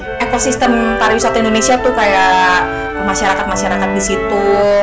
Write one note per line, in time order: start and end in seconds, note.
0.00 0.61 A3
0.00 0.61 A4
0.00 0.57 C5
0.00 0.58 F#5
0.57 1.18 B3
0.57 1.75 G4
0.57 1.15 D5
0.57 1.20 G5
1.18 1.75 C4
1.18 1.77 C5
1.18 1.76 E5
1.75 2.90 C#4
1.75 2.91 E4
1.75 3.50 A4
1.75 2.34 A5
2.38 2.94 G5
2.90 3.48 D4
2.90 4.06 D4
2.90 3.51 F#5
3.49 4.06 G3
3.49 4.06 B4
3.49 4.63 E5
4.06 4.63 A3
4.06 4.63 C#4
4.06 4.35 A4
4.36 4.63 G4